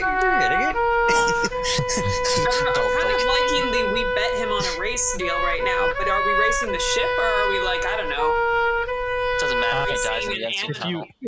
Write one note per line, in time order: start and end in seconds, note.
0.00 0.74 F#4
0.74 1.48 A#4
1.50 5.19 B4
5.19 5.56 C#5
5.58 5.94 B4
5.94 6.66 C#5
6.66 8.14 B4
8.17 8.87 A#4
8.87 10.35 B4